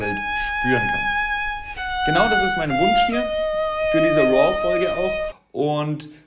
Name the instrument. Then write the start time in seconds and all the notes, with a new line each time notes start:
violin
0.00 G#5
1.76 F#5
2.69 F5
3.12 D#5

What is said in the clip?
Welt spüren kannst. Genau das ist mein Wunsch hier für diese Raw-Folge auch und